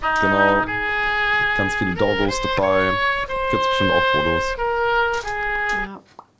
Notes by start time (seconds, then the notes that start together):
0.02 D#4
0.67 G#4
1.96 A#4
2.27 C5
2.61 C#5
3.28 C5
4.57 A#4
5.23 G#4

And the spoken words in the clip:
Genau. Ganz viele Doggos dabei. Gibt's bestimmt auch Fotos. Ja.